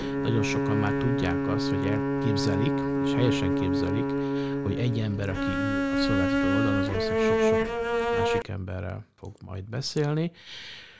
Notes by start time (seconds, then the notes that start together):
0.00 C#3
5.34 C#4
6.93 A3
7.65 A#3